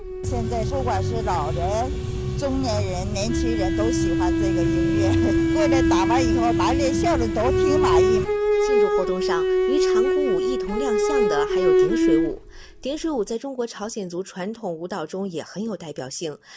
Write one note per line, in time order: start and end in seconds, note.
0.00 3.28 F#4
3.28 7.39 E4
7.40 8.22 F#4
8.24 9.03 G#4
9.03 10.67 F#4
10.68 11.49 G#4
11.49 11.89 F#4
11.89 12.30 E4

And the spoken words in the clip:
现在不管是老人、中年人、年轻人都喜欢这个音乐，过来打完以后，满脸笑容，都挺满意。庆祝活动上，与长鼓舞一同亮相的还有顶水舞。顶水舞在中国朝鲜族传统舞蹈中也很有代表性，